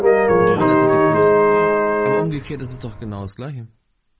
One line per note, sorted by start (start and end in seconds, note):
0.00 0.28 G3
0.00 0.57 A#3
0.00 0.28 A#4
0.00 0.28 D#5
0.28 0.55 F3
0.28 0.56 G#4
0.28 0.56 C#5
0.55 1.11 D#3
0.55 2.29 D#4
0.55 1.13 G4
0.55 0.87 C5
0.87 1.14 C#5
1.13 2.26 G#3
1.13 2.27 G#4
1.13 2.27 C5